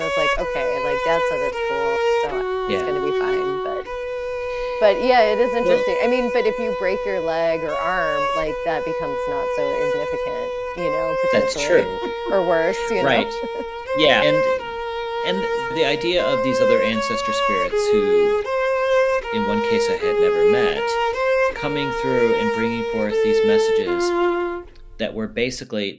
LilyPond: \new Staff \with { instrumentName = "violin" } { \time 4/4 \tempo 4 = 78 cis''8 b'4. ais'4 fis'4~ | fis'4 b'2.~ | b'2 cis''4 b'4~ | b'2 c''4 ais'4~ |
ais'2 c''4 ais'4~ | ais'4 c''4 cis''4 gis'4 | c''4 ais'4 gis'4 ais'8 c''8 | ais'2 a'4 f'4 | }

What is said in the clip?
was like, "Okay, like dad said it's cool. So it's Yeah. going to be fine." But but yeah, it is interesting. I mean, but if you break your leg or arm, like that becomes not so insignificant, you know, that's potentially true or worse, you know. right yeah and and the idea of these other ancestor spirits who in one case i had never met coming through and bringing forth these messages that were basically